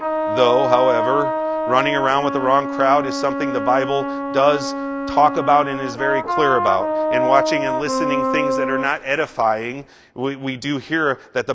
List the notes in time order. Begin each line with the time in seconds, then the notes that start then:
0.00 D#4
2.13 C#4
5.97 D#4
6.27 F4
6.79 D#4
7.84 C4